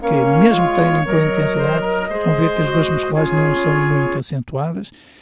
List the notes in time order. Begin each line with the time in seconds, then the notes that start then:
0.00 A#3 C#4 C#5 F5
0.48 G#3 F4
1.05 F#3 A#4 D#5
1.57 C5
1.81 A#4
2.09 G#3 G#4 C5
2.62 F#4
3.14 C#3 F4 G#4 C#5